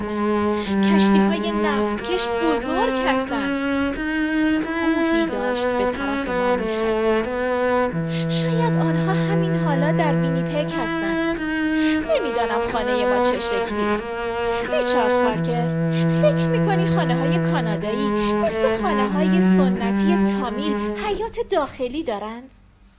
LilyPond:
\new Staff \with { instrumentName = "cello" } { \time 4/4 \tempo 4 = 91 gis4 g4 gis4 ais4 | c'4 cis'4 dis'4 e'4 | b4 cis'8 b8 a4 b4 | e1~ |
e16 e'4 dis'4 ais4 b8.~ | b16 ais8 gis8 ais4 b4 e8.~ | e2. gis4 | a8 gis8 fis4 g4 gis4 | }